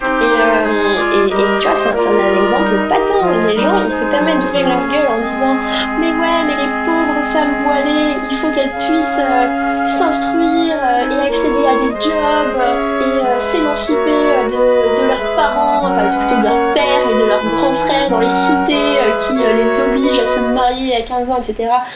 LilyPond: <<
  \new Staff \with { instrumentName = "flute" } { \time 4/4 \tempo 4 = 93 c''4. d''8 dis''4 d''4 | dis''2 c''4 cis''4 | dis''1~ | dis''4. f''2~ f''8~ |
f''8 gis''4 cis''4 dis''4 e''8~ | e''2~ e''8 dis''4 e''8~ | e''8 fis''4. dis''4 gis''4 | fis''4 e''2 dis''4 | }
  \new Staff \with { instrumentName = "oboe" } { \time 4/4 g'4 gis'4 ais'8 c''8 ais'4~ | ais'4 gis'8 ais'8 gis'2~ | gis'1~ | gis'1~ |
gis'4. cis''4 c''4 cis''8~ | cis''8 b'4 cis''4 b'4.~ | b'8 ais'8 b'8 cis''8 b'2 | ais'4 b'4 cis''4 b'4 | }
  \new Staff \with { instrumentName = "clarinet" } { \time 4/4 dis'4. f'8 g'4 f'4 | dis'8 g'8 f'8 dis'4. cis'4 | c'1~ | c'4. cis'2~ cis'8~ |
cis'4 dis'8 e'4 gis'4.~ | gis'4. fis'2 gis'8 | b8 cis'4. fis'4 e'8 dis'8 | cis'4 gis'4 fis'2 | }
  \new Staff \with { instrumentName = "bassoon" } { \time 4/4 c'8 ais8 gis4 g8 gis8 ais8 gis8 | g8 dis8 f8 g8 gis8 fis8 f8 cis8 | gis1~ | gis4. cis2~ cis8~ |
cis8 cis'8 c'8 ais4 gis4 cis'8~ | cis'8 gis4 ais4 b8 ais8 gis8~ | gis8 fis8 gis8 ais8 b4 e4 | fis4 gis4 ais4 b4 | }
>>